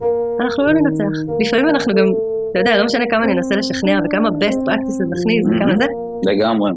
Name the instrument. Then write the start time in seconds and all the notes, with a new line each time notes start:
tuba
0.01 A#3
0.66 D#3
1.27 A#3
1.91 A3
2.54 A#3
3.21 C4
3.82 D4
4.47 C4
5.13 F3
5.75 A#3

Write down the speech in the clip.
אנחנו לא ננצח, לפעמים אנחנו גם, אתה יודע, לא משנה כמה ננסה לשכנע וכמה best practices נכניס mm-hmm. וכמה זה, לגמרי.